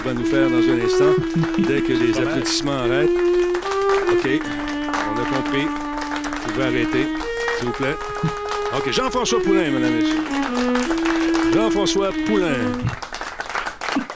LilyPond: \new Staff \with { instrumentName = "viola" } { \time 4/4 \tempo 4 = 149 dis'8 e'4. fis'4 e'4~ | e'2. f'4~ | f'4 g'4 f'8 dis'8 d'4~ | d'1 |
dis'2 ais'4 gis'4~ | gis'2. fis'8 e'8 | dis'4. cis'8 b4 e'4~ | e'2 dis'4 b4 | }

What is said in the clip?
va nous faire dans un instant, dès que les applaudissements arrêtent. OK, on a compris. Vous pouvez arrêter, s'il vous plaît. OK, Jean-François Poulain, mesdames, messieurs. Jean-François Poulain.